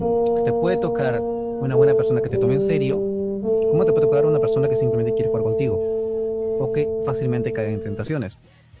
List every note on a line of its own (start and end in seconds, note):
0.00 1.70 A#3
1.70 2.28 A3
2.32 3.42 G3
3.42 8.03 A3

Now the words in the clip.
Te puede tocar una buena persona que te tome en serio, como te puede tocar una persona que simplemente quiere jugar contigo, o que fácilmente cae en tentaciones